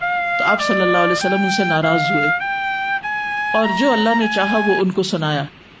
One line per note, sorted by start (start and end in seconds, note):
0.00 0.59 F5
0.59 1.19 D5
1.20 1.80 G5
1.82 2.39 F5
2.39 3.00 G5
3.02 3.63 G#5
3.63 4.20 A#5
4.20 4.81 G#5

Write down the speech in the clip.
تو آپ صلی اللہ علیہ وسلم ان سے ناراض ہوئے۔ اور جو اللہ نے چاہا وہ ان کو سنایا،